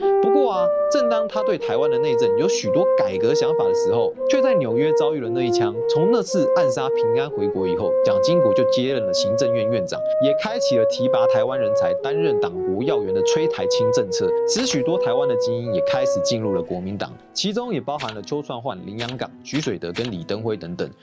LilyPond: \new Staff \with { instrumentName = "horn" } { \time 4/4 \tempo 4 = 115 g'4 d''4. c''8 ais'4~ | ais'4 c''4 ais'2 | c''4 ais'4 f'4 ais'4 | c''4 ais'4 gis'8 ais'8 c''4~ |
c''4 cis''2 dis''4 | cis''4 c''4 cis''4 gis'4 | fis'8 gis'8 ais'4 b'4 ais'4 | b'2 cis''4. b'8 | }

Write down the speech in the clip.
不过啊，正当他对台湾的内政有许多改革想法的时候，却在纽约遭遇了那一枪。从那次暗杀平安回国。以后，蒋经国就接任了行政院院长，也开启了提拔台湾人才担任党国要员的催台青政策，使许多台湾的精英也开始进入了国民党，其中也包含了邱创焕、林洋港、徐水德跟李登辉等等。